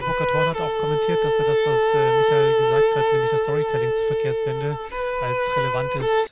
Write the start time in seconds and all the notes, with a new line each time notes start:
0.00 B4
0.54 A4
4.90 B4
6.01 A4